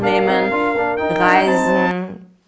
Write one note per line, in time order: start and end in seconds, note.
0.00 0.26 A#3
0.00 0.24 D4
0.00 1.43 A#4
0.00 0.97 F5
0.25 0.50 C4
0.25 0.49 D#4
0.50 0.74 D4
0.50 0.75 F4
0.74 0.98 A#3
0.74 0.98 D4
0.97 1.91 D#4
0.97 1.24 D#4
0.97 1.44 G5
1.25 1.44 D4
1.43 1.91 C4
1.43 1.91 C5
1.43 1.91 A5